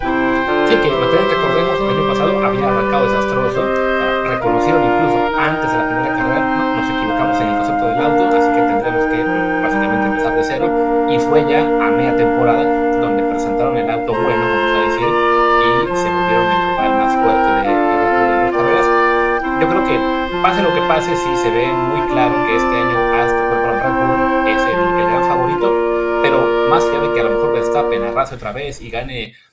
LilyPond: <<
  \new Staff \with { instrumentName = "flute" } { \time 4/4 \tempo 4 = 68 g''4 e''4 d''2 | dis''4 f''4 g''2 | f''2 g''2 | f''1 |
ais''2 a''4 g''4 | f''4 g''2 a''4~ | a''2 g''2 | a''4 d''2. | }
  \new Staff \with { instrumentName = "oboe" } { \time 4/4 c''2. b'4 | c''4 ais'2 c''4~ | c''4 ais'2.~ | ais'1 |
c''4 d''4 c''4. ais'8 | a'4 d''4 c''2~ | c''4 d''2 c''4~ | c''4 ais'2. | }
  \new Staff \with { instrumentName = "clarinet" } { \time 4/4 e'8 f'8 g'2.~ | g'4 f'4 dis'2~ | dis'4 d'4 dis'2 | d'1 |
f'2. e'4 | f'2 e'4 f'4~ | f'2. e'4 | f'1 | }
  \new Staff \with { instrumentName = "bassoon" } { \time 4/4 c8 d8 e8 f8 g2 | c'4 d'4 dis'4 c'4 | gis4 ais4 dis8 f8 g8 dis8 | ais1 |
a4 ais4 f4 c'4 | d'8 c'8 ais4 c'4 f4 | f'8 e'8 d'8 c'8 ais4 c'4 | f4 ais2. | }
>>